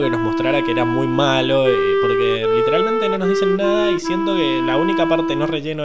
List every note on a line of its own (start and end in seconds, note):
0.00 1.60 E4
1.62 2.39 G4
2.39 3.19 A4
3.20 3.59 G4
3.59 3.99 F4
4.01 5.59 E4